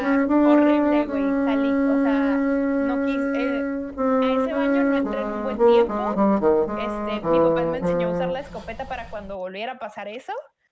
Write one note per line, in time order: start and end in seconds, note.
0.00 0.27 C#4
0.27 1.06 D4
1.06 3.92 C#4
3.96 4.49 C4
4.49 5.03 C#4
5.03 5.57 G#3
5.57 5.85 A#3
5.88 6.15 G#3
6.15 6.40 G3
6.40 6.66 D#3
6.66 7.20 G#3
7.21 7.76 E3
7.80 8.35 F3